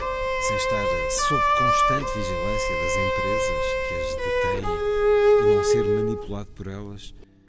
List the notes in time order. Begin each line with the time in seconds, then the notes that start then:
0.00 C5
1.18 D5
2.01 C5
4.18 B4
4.63 G#4